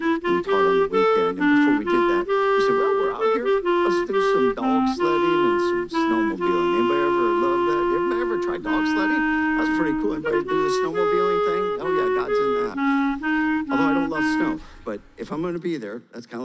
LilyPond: \new Staff \with { instrumentName = "clarinet" } { \time 4/4 \tempo 4 = 132 e'8 f'8 g'4 a'4 d'4 | f'4 g'2 a'8 g'8 | f'4 g'4 c'4 f'4~ | f'4 e'4 f'2~ |
f'2. dis'4~ | dis'2~ dis'8 ais'16 f'16 fis'4 | gis'2 fis'4 gis'4 | cis'4 dis'4 cis'4 dis'4 | }